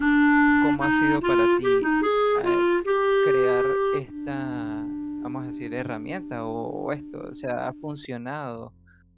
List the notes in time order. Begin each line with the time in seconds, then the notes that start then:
0.00 D4
0.78 D#4
1.21 F4
1.61 G4
1.82 D#4
2.02 G#4
2.43 F4
2.84 G4
4.02 D4